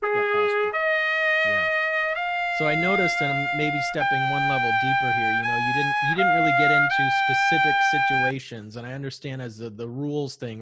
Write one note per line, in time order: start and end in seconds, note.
0.02 0.72 G#4
0.72 2.15 D#5
2.15 3.96 F5
3.99 5.42 G5
5.42 6.14 G#5
6.17 6.89 F5
6.89 8.31 G5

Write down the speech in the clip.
that pastor. Yeah. So i noticed and i'm maybe stepping one level deeper here you know you didn't you didn't really get into specific situations and i understand as the, the rules thing